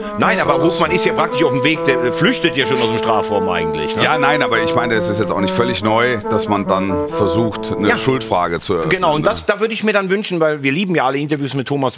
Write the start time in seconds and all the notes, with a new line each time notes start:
0.00 G#3
0.22 F#3
0.43 E3
0.86 A3
1.28 B3
1.73 E3
2.59 A3
4.09 B3
4.52 E3
4.92 F3
5.36 F#3
5.80 G#3
6.22 A3
6.44 G#3
6.64 F#3
6.87 D3
7.09 E3
7.49 A2